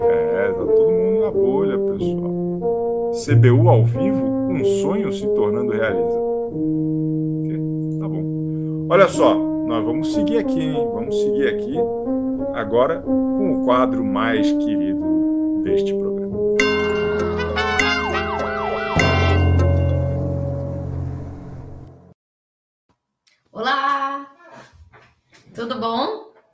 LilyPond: \new Staff \with { instrumentName = "tuba" } { \time 4/4 \tempo 4 = 92 ais4 a4 g4 f4 | ais4 ais,4 c'4 g4 | gis4 ais4 dis2~ | dis2 dis'4. d'8 |
c'8 ais8 gis4 ais8 c'8 cis'4 | c'2 d'4 dis'4 | g4 gis2.~ | gis2 cis'2 | }